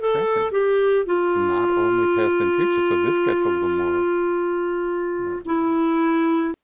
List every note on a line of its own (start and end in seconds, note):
0.00 0.51 A4
0.51 1.05 G4
1.05 5.41 F4
5.45 6.54 E4